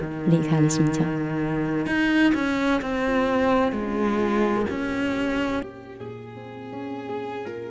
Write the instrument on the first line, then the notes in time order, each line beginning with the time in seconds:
cello
0.00 D#3
1.86 D#4
2.34 C#4
2.81 C4
3.72 G#3
4.70 C#4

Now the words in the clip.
离开了新疆。